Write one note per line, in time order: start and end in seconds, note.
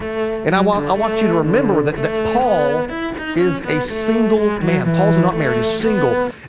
0.00 0.48 A3
0.48 0.73 F#3
0.75 0.94 D3
0.94 1.43 A3
1.43 1.91 D3
1.96 2.41 A3
2.41 2.89 B3
2.89 3.13 E4
3.18 3.38 D#4
3.38 3.62 C#4
3.64 3.88 B3
3.89 4.37 A3
4.37 4.61 G#3
4.61 4.84 F#3
4.84 5.31 E3
5.31 5.80 A3
5.83 6.31 B3